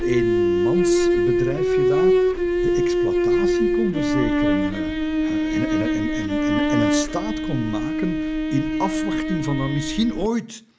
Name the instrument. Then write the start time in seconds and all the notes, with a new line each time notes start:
viola
0.00 F4
1.55 F#4
2.36 F4
3.93 D4
4.72 D#4
6.28 D4
7.07 D#4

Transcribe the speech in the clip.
eenmansbedrijfje daar de exploitatie kon verzekeren uh, en, en, en, en, en een staat kon maken in afwachting van dan misschien ooit